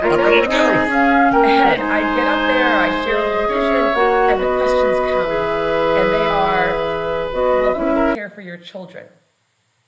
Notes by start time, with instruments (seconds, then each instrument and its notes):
0.00 bassoon A#3, clarinet F4, oboe A#4, flute C#5
0.44 bassoon C4, clarinet D#4, oboe G#4, flute D#5
0.87 bassoon C#4, clarinet C#4, flute F5
1.31 bassoon A#3, oboe A#4, flute G5
1.75 bassoon G#3, clarinet D#4, oboe C5, flute G#5
3.05 clarinet G#4, flute D#5
3.48 bassoon C#4, oboe C#5, flute E5
3.94 bassoon A#3, clarinet F#4, flute F#5
4.37 bassoon B3, oboe B4, flute D#5
5.22 bassoon E3, clarinet G#4, flute E5
7.32 bassoon B3, clarinet F#4, flute D#5
7.73 bassoon C#4, clarinet E4, flute E5
7.95 oboe A#4